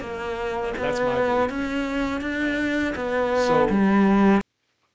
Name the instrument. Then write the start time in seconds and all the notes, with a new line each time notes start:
cello
0.00 A#3
0.77 B3
1.49 C#4
2.21 D4
2.95 B3
3.69 G3